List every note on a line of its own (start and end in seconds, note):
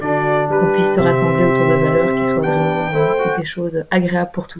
0.00 0.48 D3
0.00 0.99 D4
0.00 0.49 F#4
0.00 0.49 D5
0.48 0.97 G3
0.48 2.91 G4
0.48 0.96 B4
0.96 1.95 C3
0.96 2.44 C4
0.96 2.42 E5
1.97 2.43 C4
2.42 2.91 B3
2.42 2.92 D4
2.42 3.39 G5
2.91 3.40 A3
2.91 3.17 E4
2.91 3.40 C5
3.18 3.42 F#4